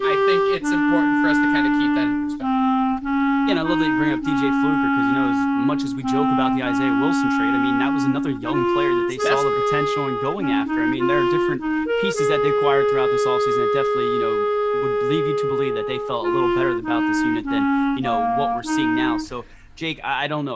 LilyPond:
\new Staff \with { instrumentName = "clarinet" } { \time 4/4 \tempo 4 = 100 g'4 d'2. | c'4 cis'4 dis'4 cis'4~ | cis'2 c'4 cis'4~ | cis'2 dis'16 f'4 gis'8.~ |
gis'4~ gis'16 cis'8 dis'8 f'4 dis'8 ais'16~ | ais'16 gis'2.~ gis'8.~ | gis'2. f'4 | dis'4 cis'4 ais4 dis'4 | }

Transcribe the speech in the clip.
I think it's important for us to kind of keep that in perspective. Yeah, and I love that you bring up DJ Fluker because you know as much as we joke about the Isaiah Wilson trade, I mean that was another young player that they it's saw desperate. the potential in going after. I mean there are different pieces that they acquired throughout this offseason that definitely you know would leave you to believe that they felt a little better about this unit than you know what we're seeing now. So Jake, I, I don't know.